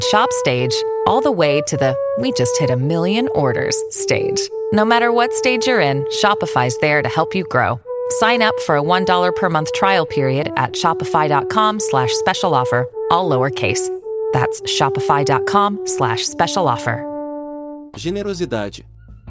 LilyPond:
\new Staff \with { instrumentName = "horn" } { \time 4/4 \tempo 4 = 107 b'4 a'4. d''8 cis''4 | b'4 a'2 g'4 | a'1~ | a'2 b'4. a'8~ |
a'4 b'4 a'8 e'8 fis'4~ | fis'4 a'4 b'4 a'8 g'8 | fis'4 a'4 g'2 | fis'4 d'2. | }